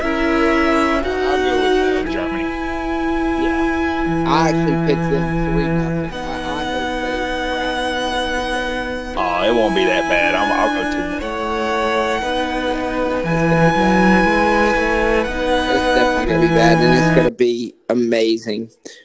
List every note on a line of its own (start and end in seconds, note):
0.00 1.03 C#4
0.00 1.01 E4
0.00 1.01 A#4
0.00 1.02 E5
1.01 2.05 D#4
1.01 2.03 F#4
1.01 11.18 B4
1.01 2.05 F#5
2.04 6.11 E4
2.04 4.05 E4
2.04 6.11 G#5
4.05 6.09 E3
6.10 9.15 B3
6.10 9.18 D#4
6.10 9.16 F#5
9.17 10.19 E4
9.17 12.21 E4
9.17 11.20 G#5
10.19 11.21 D4
11.18 12.22 A3
11.18 12.20 C#5
11.18 13.24 F#5
12.21 13.23 B3
12.21 13.23 D#4
12.21 17.29 B4
13.24 13.74 E3
13.24 15.28 E4
13.24 15.24 G#5
13.75 14.24 F#3
14.24 14.75 G#3
14.75 15.26 A3
15.24 16.28 B3
15.24 16.27 D#4
15.24 16.25 F#5
16.27 17.29 E3
16.27 16.78 E4
16.27 17.29 G#5
16.79 17.29 D#4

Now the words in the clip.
I I'll go with uh, Germany. Yeah. I actually picked them three nothing. I, I hope they thrash Mexico. Oh, it won't be that bad. I'm, I'll go two nothing. Yeah, no, it's gonna be bad. It's definitely gonna be bad, and it's gonna be amazing.